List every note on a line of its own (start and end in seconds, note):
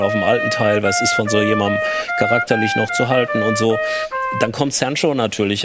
0.00 0.82 D#5
0.83 1.25 F5
1.25 1.64 D5
1.64 2.05 D#5
2.06 2.48 F5
2.49 2.88 G5
2.88 3.08 F5
3.09 3.27 D#5
3.27 3.68 D5
3.69 4.10 D#5
4.11 4.52 C5